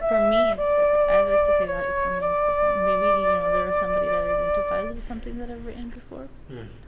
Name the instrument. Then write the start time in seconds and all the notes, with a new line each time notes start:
flute
0.00 E5
0.57 D5
1.66 C#5
2.20 D5